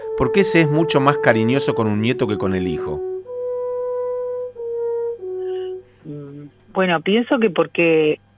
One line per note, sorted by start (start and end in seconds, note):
0.00 1.94 A4
1.96 3.25 F#4
3.25 4.54 B4
4.55 5.18 A#4
5.18 5.83 F#4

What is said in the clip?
¿por qué se es mucho más cariñoso con un nieto que con el hijo? Mm, bueno, pienso que porque